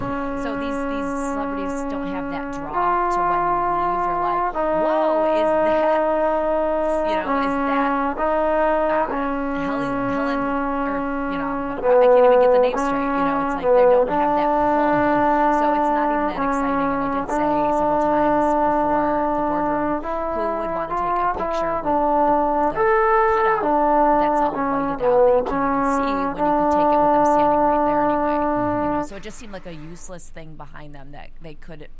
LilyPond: \new Staff \with { instrumentName = "trombone" } { \time 4/4 \tempo 4 = 66 cis'2. f'4~ | f'4 dis'2. | cis'4 dis'4 cis'2~ | cis'4 b4 cis'4 b8 d'8~ |
d'2 cis'4 d'4~ | d'2 e'4 f'8 e'8 | d'4 a'4 d'4 cis'8 b8 | cis'4 d'2. | }